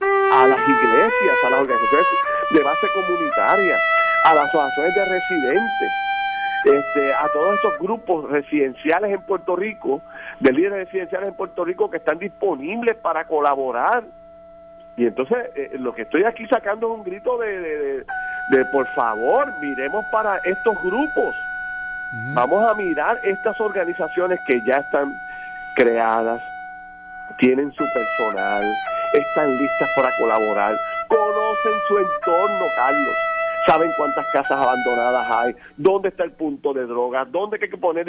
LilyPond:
\new Staff \with { instrumentName = "trumpet" } { \time 4/4 \tempo 4 = 54 g'8 a'8 b'8 cis''8 d''4 e''4 | fis''4 g''4 e''8 d''8 e''4~ | e''1~ | e''1~ |
e''16 fis''2.~ fis''8.~ | fis''1~ | fis''4 e''8 fis''16 g''16 e''2 | d''4 e''2 fis''4 | }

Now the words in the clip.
a las iglesias, a las organizaciones de base comunitaria, a las asociaciones de residentes, este, a todos estos grupos residenciales en Puerto Rico, de líderes residenciales en Puerto Rico que están disponibles para colaborar y entonces eh, lo que estoy aquí sacando es un grito de, de, por favor, miremos para estos grupos. Vamos a mirar estas organizaciones que ya están creadas, tienen su personal, están listas para colaborar, conocen su entorno, Carlos. Saben cuántas casas abandonadas hay, dónde está el punto de drogas, dónde hay que poner